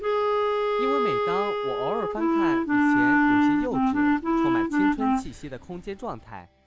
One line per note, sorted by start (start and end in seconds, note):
0.00 2.16 G#4
2.16 2.65 E4
2.65 3.67 D4
3.69 3.92 C4
3.92 4.18 D4
4.22 4.69 E4
4.69 4.94 D4
4.95 5.20 C4